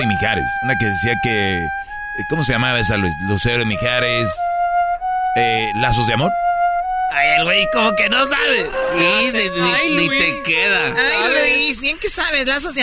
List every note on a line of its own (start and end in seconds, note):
0.00 1.86 G5
1.86 3.71 G#5
3.71 4.33 D#5
4.35 4.97 F5
4.98 5.57 F#5
5.57 6.19 G#5
6.20 6.81 F5
6.81 7.12 F#5
7.14 7.45 F5
7.46 8.04 D#5
8.04 8.35 C#5
8.37 8.68 A#4
8.72 9.31 C5
9.31 10.53 C#5
10.53 11.76 A#4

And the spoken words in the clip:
y Mijares, una que decía que, eh, ¿cómo se llamaba esa Luis? Lucero y Mijares, eh, Lazos de Amor. Ay, el güey como que no sabe. Y ni, ni- Ay, ni Luis. te queda. Ay, Luis, bien que sabes, lazos de